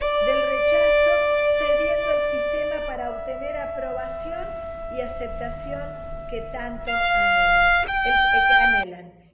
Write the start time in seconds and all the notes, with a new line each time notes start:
0.00 D5
2.96 E5
6.86 F5
7.87 G5